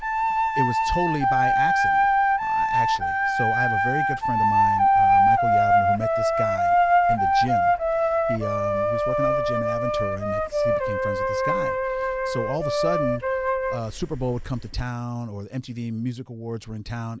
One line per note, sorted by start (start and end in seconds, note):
0.00 1.19 A5
1.19 2.37 G5
2.37 2.97 A5
2.99 4.19 G5
4.21 4.78 A5
4.78 5.37 G5
5.37 5.97 F5
5.99 6.56 E5
6.56 7.16 F5
7.17 7.47 G5
7.47 7.77 F5
7.78 8.38 E5
8.39 10.18 D5
10.18 10.48 D#5
10.51 10.79 D5
10.79 12.59 C5
12.59 13.19 D5
13.21 13.81 C5